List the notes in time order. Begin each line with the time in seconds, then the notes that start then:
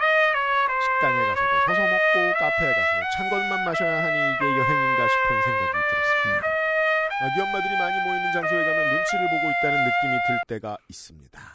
0.00 D#5
0.34 C#5
0.68 C5
1.35 C#5
1.67 D#5
2.34 E5
3.02 F#5
3.73 E5
4.40 C5
5.73 D5
6.42 D#5
7.10 G5
8.42 D#5
9.08 F5